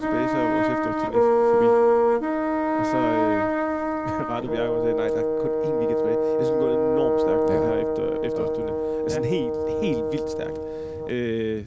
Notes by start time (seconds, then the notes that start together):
0.00 D#4
1.12 A#3
2.20 D#4
4.45 D#3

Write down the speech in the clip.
tilbage, så er vores efterårsturné forbi. Og så øh, rettede Bjarke og sagde, nej, der er kun én weekend tilbage. Jeg synes, den går enormt stærkt, ja. den her efter, efterårsturné. Ja. Altså, ja. helt, helt vildt stærkt. Øh,